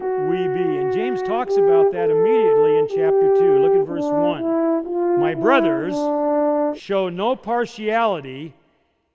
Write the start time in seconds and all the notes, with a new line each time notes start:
0.00 F#4
1.45 G4
1.94 A4
2.89 G4
3.88 D4
4.35 E4
4.84 F4
5.33 E4
5.81 D4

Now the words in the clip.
we be? And James talks about that immediately in chapter 2. Look at verse 1. My brothers, show no partiality